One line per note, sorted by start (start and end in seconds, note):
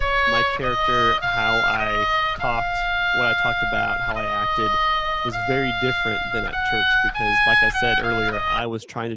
0.00 0.59 C#5
0.62 1.21 D#5
1.21 1.78 F5
1.78 2.38 D#5
2.38 4.15 F5
4.15 5.31 D#5
5.31 6.50 F5
6.52 7.11 F#5
7.14 7.73 G#5
7.73 8.02 F#5
8.02 8.32 F5
8.32 8.61 D#5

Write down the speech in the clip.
my character how i talked what I talked about, how I acted was very different than at church because, like I said earlier, I was trying to